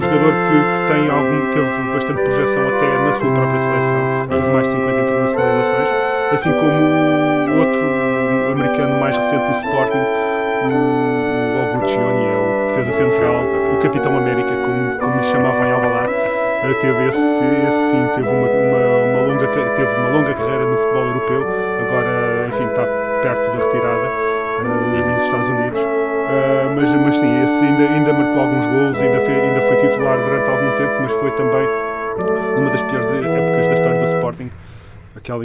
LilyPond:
<<
  \new Staff \with { instrumentName = "trumpet" } { \time 4/4 \tempo 4 = 56 f''4 e''4 d''4 c''4 | e''4 fis''4 g''4 e''4 | g''4 a''16 g''8. fis''4 e''4~ | e''4 fis''4 d''4 e''4 |
fis''4 e''4 d''4 cis''4 | d''4 b'4 cis''4 d''4 | e''4 fis''2 e''4 | d''4 cis''4 d''4 e''4 | }
  \new Staff \with { instrumentName = "horn" } { \time 4/4 c''2 b'4 g'4 | c''2 d''4 c''4 | d''4 a'2 b'4 | a'8 g'8 fis'4 b'4. a'8~ |
a'4 b'2 a'4~ | a'4 b'4. a'8 fis'4 | a'2. b'4~ | b'4 a'2 gis'4 | }
  \new Staff \with { instrumentName = "trombone" } { \time 4/4 a'4 g'4. f'8 e'4 | g'4 a'4 g'2~ | g'8 f'8 e'4 d'2 | cis'2 fis'4 e'4 |
d'4 b4 e'2 | fis'4 e'2 d'4 | cis'4 d'2 b4 | e'2 a4 b4 | }
  \new Staff \with { instrumentName = "tuba" } { \time 4/4 f4 c'4 g4 c4 | c'4 b8 a8 b4 c'4 | b4 cis'4 d'4 g4 | a4 ais4 b4 cis'4 |
d'4 gis2 a4 | fis4 gis4 a4 b4 | a4 d'2 gis4~ | gis4 a4 fis4 e4 | }
>>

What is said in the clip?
jogador que, que tem algum, teve bastante projeção até na sua própria seleção. Uhum. Teve mais de 50 internacionalizações, assim como o outro americano mais recente do Sporting, o, o Oguchi Oniel, defesa O central, defesa, o Capitão América, como, como lhe chamavam em Alvalade. Uh, teve esse, esse sim, teve uma, uma, uma longa, teve uma longa carreira no futebol europeu, agora, enfim, está perto da retirada uh, nos Estados Unidos. Uh, mas, mas sim, esse ainda, ainda marcou alguns gols, ainda, fe- ainda foi titular durante algum tempo, mas foi também numa das piores épocas da história do Sporting, aquela